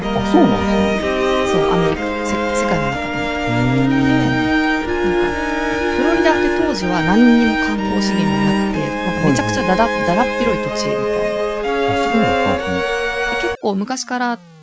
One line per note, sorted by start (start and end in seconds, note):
0.00 0.98 G3
0.00 0.94 A#3
0.00 1.00 A#4
0.00 1.95 D#5
0.94 2.88 D#4
0.94 1.97 G4
1.01 1.48 C4
1.48 1.96 A#3
1.96 2.93 G#3
1.96 2.94 C5
1.96 3.89 F5
2.93 3.84 A#3
2.93 3.89 D4
2.93 8.74 A#4
3.84 4.81 D#4
3.84 4.86 D#4
3.90 4.87 G5
4.83 6.77 D4
4.83 5.33 F4
4.83 6.80 G#5
5.33 5.80 D#4
5.80 6.76 F4
6.80 7.76 D#4
6.80 10.66 D#4
6.80 7.77 G5
7.77 8.74 G3
7.77 8.72 A#5
8.72 11.64 G#3
8.72 11.64 C5
8.72 10.66 G#5
10.66 12.59 G#4
10.66 11.62 D#5
11.62 12.11 C#4
11.62 13.55 C#5
11.62 12.59 F5
12.11 12.59 C4
12.59 13.55 A#3
12.59 13.55 A#4
12.59 13.55 F#5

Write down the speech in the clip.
あ、そうなんですね。そう、アメリカ、せ世界の中でも。でなんか、フロリダって当時は何にも観光資源がなくて、なんかめちゃくちゃだだ,、だだっ広い土地みたいな。あ、そうだったんですね。で結構昔から